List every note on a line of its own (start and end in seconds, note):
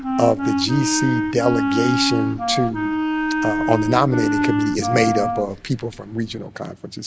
0.00 0.34 C4
0.34 0.65 C#4
0.65 1.33 D#4
1.35 2.36 C#4
2.36 2.70 A#3
2.71 4.08 D#4
4.08 4.76 D4
4.78 5.46 A#3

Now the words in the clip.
of the GC delegation to uh, on the nominating committee is made up of people from regional conferences.